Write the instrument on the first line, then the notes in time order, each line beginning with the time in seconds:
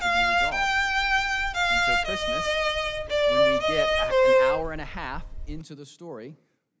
violin
0.00 F5
0.51 G5
1.53 F5
2.04 D#5
3.09 D5
3.60 D#5
4.10 C5